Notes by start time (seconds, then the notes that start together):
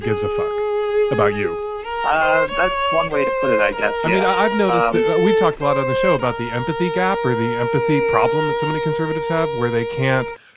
0.01 G#4
1.84 A#4
2.20 C5
2.48 C#5
3.11 C5
3.72 A#4
4.91 A4
5.60 C5
6.18 A#4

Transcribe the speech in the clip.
gives a fuck about you. Uh, that's one way to put it, I guess. I mean, yeah. I- I've noticed Um, that uh, we've talked a lot on the show about the empathy gap or the empathy problem that so many conservatives have, where they can't.